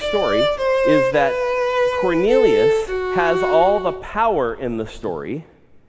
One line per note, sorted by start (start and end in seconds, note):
0.00 0.57 D5
0.57 1.12 C5
1.12 2.27 B4
2.27 2.84 A4
2.87 4.03 F#4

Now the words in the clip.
story is that Cornelius has all the power in the story